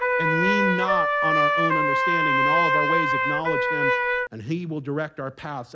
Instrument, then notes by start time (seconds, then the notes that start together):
trumpet
0.00 B4
0.86 D5
1.70 C5
3.44 B4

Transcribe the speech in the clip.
and lean not on our own understanding. In all of our ways, acknowledge him, and he will direct our paths.